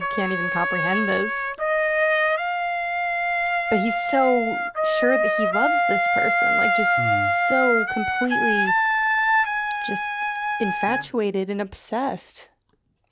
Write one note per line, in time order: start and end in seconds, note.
0.00 1.57 C#5
1.58 2.37 D#5
2.37 4.74 F5
4.74 5.52 D#5
5.52 7.87 F5
7.87 8.26 F#5
8.29 8.66 G#5
8.66 9.45 A5
9.45 11.03 G#5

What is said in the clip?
can't even comprehend this. But he's so sure that he loves this person, like just Hmm. so completely just infatuated and obsessed.